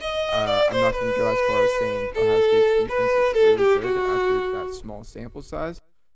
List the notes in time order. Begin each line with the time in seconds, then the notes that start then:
0.00 D#5
0.46 D5
0.72 C5
0.92 B4
2.14 A4
2.88 B4
3.33 A4
3.57 G4
3.83 F#4